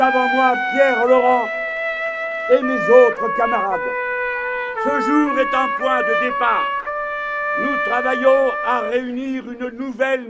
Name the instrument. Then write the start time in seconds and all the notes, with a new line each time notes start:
trumpet
0.00 G5
0.53 F#5
1.06 E5
2.61 D5
3.16 C#5
3.71 B4
4.75 A4
5.26 C#5
5.79 D5
6.28 C#5
6.85 D5